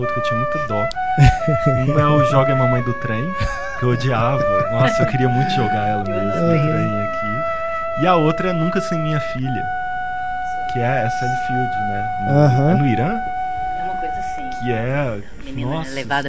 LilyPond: \new Staff \with { instrumentName = "flute" } { \time 4/4 \tempo 4 = 129 d''4. e''8 fis''4 e''4 | d''4 e''4 cis''2~ | cis''4 d''4 e''4 fis''4~ | fis''4 e''2.~ |
e''1~ | e''16 fis''2.~ fis''8.~ | fis''1~ | fis''1 | }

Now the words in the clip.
outra que eu tinha muita dó. Uma é o Joga a Mamãe do Trem, que eu odiava. Nossa, eu queria muito jogar ela mesmo no trem aqui. E a outra é Nunca Sem Minha Filha, que é a Sally Field, né? No, uh -huh. É no Irã? uma coisa assim. Que é. A menina nossa, levada